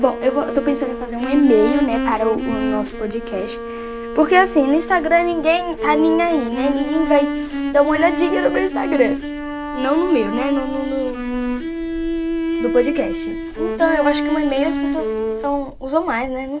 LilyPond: \new Staff \with { instrumentName = "viola" } { \time 4/4 \tempo 4 = 124 ais2~ ais8 c'8 d'4 | c'8 ais8 c'4 ais2~ | ais1 | a4 ais8 c'8 d'4. cis'8 |
d'2 cis'4 d'4~ | d'2. b4 | e'1 | a8 d'4. cis'4 a4 | }